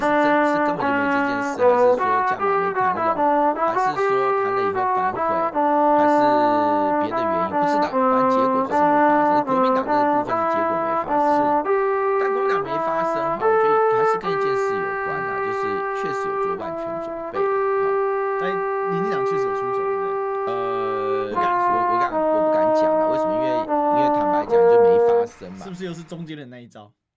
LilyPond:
\new Staff \with { instrumentName = "trombone" } { \time 4/4 \tempo 4 = 76 d'4 cis'4 b8 fis'8 g'8 fis'16 e'16 | d'8 e'16 fis'16 g'4 fis'8 e'8 d'4~ | d'4 e'8 d'8 c'4 d'4 | c'8 d'8 e'4 d'8. g'4~ g'16 |
e'4 a'4 g'2~ | g'4 e'4 g'2~ | g'2. f'4 | dis'2 d'4 ais4 | }